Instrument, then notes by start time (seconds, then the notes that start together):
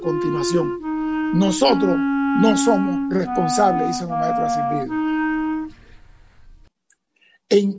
clarinet
0.00 F4
0.79 D#4
1.60 C#4
3.22 B3
4.06 A#3
4.85 D#4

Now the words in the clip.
continuación, nosotros no somos responsables, dicen los maestros ascendidos. En